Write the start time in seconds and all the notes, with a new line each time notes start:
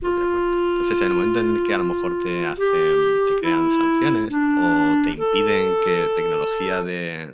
0.02 F4
2.57 G4
3.42 E4
4.28 D4
5.17 A4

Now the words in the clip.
propia cuenta. Entonces, en el momento en que a lo mejor te hacen, te crean sanciones o te impiden que tecnología de,